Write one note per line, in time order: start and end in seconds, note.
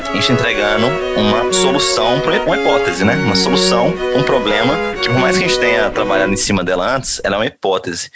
0.00 0.26 C#4
0.00 0.51 G#4
0.00 1.26 C#5
0.00 0.49 E5
0.28 0.52 B3
0.51 1.00 A#3
0.51 2.47 F#4
0.51 0.77 F#5
0.77 1.01 E5
1.00 1.49 B3
1.00 1.49 D#5
1.29 1.50 B4
1.49 1.73 F#3
1.49 1.73 A#4
1.49 1.98 C#5
1.73 1.97 A#3
1.73 1.97 C#5
1.97 2.46 B3
1.97 2.22 B4
1.97 2.48 D#5
2.23 2.48 A#4
2.47 3.46 C#4
2.47 2.96 C#4
2.47 2.97 G#4
2.47 2.96 F5
2.96 3.95 F#3
2.96 3.96 A#4
2.96 3.45 F#5
3.45 4.44 F#4
3.45 3.94 C#5
3.96 4.43 B3
3.96 4.94 B4
3.96 4.45 D#5
4.43 4.67 A#3
4.43 4.95 G#4
4.43 4.95 F5
4.68 4.93 G#3
4.95 5.17 A#3
4.95 5.91 F#4
4.95 5.42 C#5
4.95 5.41 F#5
5.17 5.41 F#3
5.41 5.92 B3
5.41 5.92 B4
5.41 5.91 D#5
5.91 6.41 B2
5.91 6.40 D#4
5.91 6.42 F#4
5.91 6.42 B4